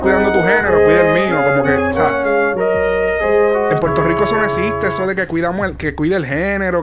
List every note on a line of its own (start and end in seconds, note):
0.00 0.32 C4
0.00 0.64 D#4
0.00 0.34 G#4
0.00 0.68 F#5
0.34 0.65 A#3
0.34 0.66 A#4
0.64 1.28 G#3
0.64 1.91 G#4
0.64 1.30 C5
0.64 1.30 D#5
1.28 1.60 C#4
1.28 3.20 C#5
1.28 1.62 F5
1.63 1.94 C4
1.63 1.77 F#5
1.77 1.93 G#5
1.94 2.23 A#3
1.94 2.56 C#4
1.94 2.25 F#5
2.23 2.53 G#3
2.23 2.57 F5
2.53 3.16 F#3
2.53 3.20 A#4
2.59 3.85 D#5
3.20 3.84 G#3
3.20 3.52 G#4
3.20 3.80 C5
3.53 3.82 F#4
3.80 5.11 C#3
3.80 5.10 E4
3.80 5.08 G#4
3.80 5.12 C#5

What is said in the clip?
cuidando tu género, cuida el mío, como que, o sea, en Puerto Rico eso no existe, eso de que cuidamos el, que cuide el género,